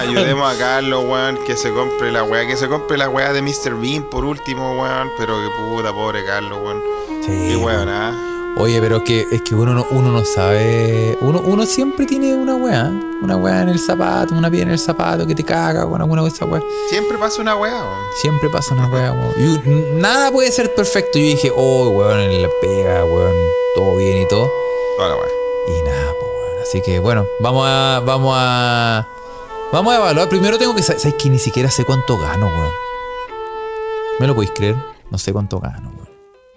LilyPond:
\new Staff \with { instrumentName = "violin" } { \time 4/4 \tempo 4 = 55 gis'1 | ais'2 gis'8 dis'8 f'4~ | f'4 gis'4 fis'4 e'4~ | e'2. gis'4 |
b'4. a'8 b'2~ | b'1~ | b'2. a'4~ | a'4 b'4. a'4. | }